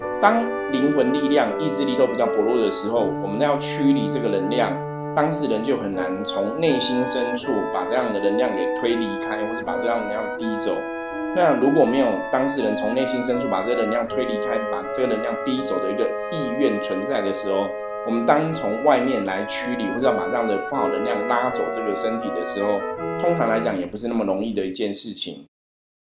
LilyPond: <<
  \new Staff \with { instrumentName = "trumpet" } { \time 4/4 \tempo 4 = 81 d''2 e''2 | fis''1~ | fis''4 gis''4 a''2 | gis''4 fis''4 gis''2 |
a''4 gis''8 fis''8 e''4 dis''4 | e''4 dis''2.~ | dis''4 e''4 gis''4 fis''4 | e''2 dis''4 e''4 | }
  \new Staff \with { instrumentName = "horn" } { \time 4/4 fis'8 g'8 a'4 b'4 a'4~ | a'1 | cis''4 b'4 a'4 b'4~ | b'1 |
cis''4 dis''4 cis''4 c''4 | cis''4 c''2.~ | c''4 cis''2. | b'4 cis''4. b'4. | }
  \new Staff \with { instrumentName = "trombone" } { \time 4/4 d'2. cis'4 | d'1 | cis'4 d'4 e'4 b4 | e'4 dis'4 e'2~ |
e'4 dis'4 e'8 fis'8 gis'4~ | gis'1~ | gis'2 e'4 fis'4 | gis'4 fis'4. gis'16 a'16 gis'4 | }
  \new Staff \with { instrumentName = "tuba" } { \time 4/4 b4 fis4 g4 a4 | d2. d'4 | ais4 b4 cis'4 dis'4 | e'4 b4 e'4 dis'4 |
cis'4 c'4 cis'4 gis4 | cis'4 gis2.~ | gis4 cis'4. b8 a4 | gis4 ais4 b4 e4 | }
>>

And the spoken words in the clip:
当灵魂力量、意志力都比较薄弱的时候，我们要驱离这个能量，当事人就很难从内心深处把这样的能量给推离开，或是把这样能量逼走。那如果没有当事人从内心深处把这个能量推离开，把这个能量逼走的一个意愿存在的时候，我们当从外面来驱离，或者要把这样的不好能量拉走这个身体的时候，通常来讲，也不是那么容易的一件事情，